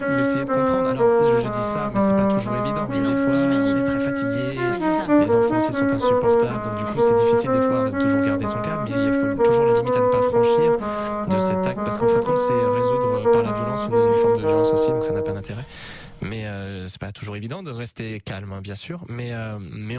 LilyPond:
\new Staff \with { instrumentName = "bassoon" } { \time 4/4 \tempo 4 = 125 cis'4 c'4 ais4 gis4 | g4 gis4 cis'2~ | cis'4. f'8 dis'8 d'8 ais8 dis'8 | cis'8 b8 ais8 gis4 ais4 c'8~ |
c'8 cis'4 gis4 cis'4 ais8~ | ais8 b4 ais4 gis4 fis8~ | fis8 gis8 ais8 b2 ais8 | gis4 ais4 dis2 | }